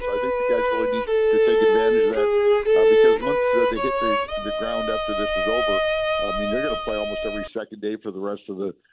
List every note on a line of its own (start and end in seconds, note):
0.00 1.06 B4
1.06 2.13 A4
2.14 2.65 G#4
2.65 3.19 A4
3.21 3.75 B4
3.75 4.28 C#5
4.28 7.48 D#5